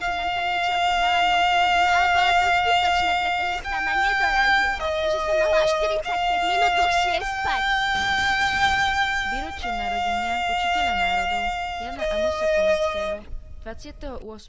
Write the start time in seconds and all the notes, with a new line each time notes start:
0.00 F5
3.64 G5
4.79 D#5
6.04 F5
7.19 G5
9.62 F5
11.98 D#5